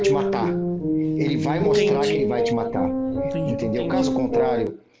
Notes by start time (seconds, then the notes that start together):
0.00 G3
0.40 F3
0.79 D#3
1.59 G#3
2.34 A#3
2.74 C4
3.14 C#4
3.90 C4
4.31 A#3